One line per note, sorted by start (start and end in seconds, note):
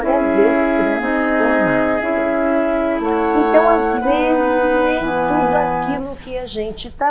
0.00 1.00 C#4
0.00 0.99 E4
0.00 3.03 G#4
0.00 1.01 E5
0.99 2.00 C4
0.99 1.99 D#4
0.99 2.00 D#5
2.00 3.00 C#4
2.00 4.01 E4
2.00 3.00 E5
3.00 4.00 A3
3.00 4.01 C#5
3.00 5.02 F#5
4.01 5.00 B3
4.01 5.02 D#4
4.01 6.01 B4
5.00 6.00 E3
5.00 6.02 B3
5.00 6.02 G#5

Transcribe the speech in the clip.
era Zeus transformado. Então, às vezes, nem tudo aquilo que a gente está